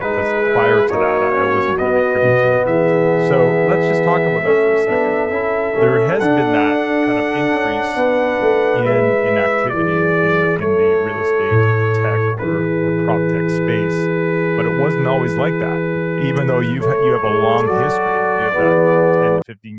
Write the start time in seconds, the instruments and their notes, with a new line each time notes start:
0.00 tuba G#3, trombone D#4, horn G#4, trumpet B4
0.44 trombone E4
0.89 tuba A#3, trombone D#4, horn F#4, trumpet C#5
1.32 trombone C#4
1.77 trombone B3, tuba B3, trumpet D#5
2.22 tuba B2
2.65 tuba E3, horn G#4, trumpet E5
4.43 tuba A3, trombone C#4, horn A4
4.85 tuba B3, trombone D4
5.30 tuba C#4, trombone E4
5.74 tuba A3, trombone C#4
6.19 tuba D4, trombone D4, trumpet F#5
7.51 tuba C#4
7.95 tuba B3, horn B4
8.41 tuba A3
8.83 tuba G#3, trombone E4, trumpet E5
9.69 tuba E3, horn G#4, trumpet D5
10.60 tuba A3, horn A4, trumpet C#5
11.50 tuba A2
12.38 tuba E3, horn G#4, trumpet B4
16.78 tuba A3, horn A4, trumpet C#5
17.24 tuba G#3
17.66 tuba F#3, trombone F#4, trumpet D5
18.52 tuba E3, trombone B3, horn G#4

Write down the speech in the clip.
because prior to that I wasn't really privy to it. So let's just talk about that for a second. There has been that kind of increase in in activity in in the, in the real estate tech or or prop tech space but it wasn't always like that even though you've you have a long history you have that 10 to 15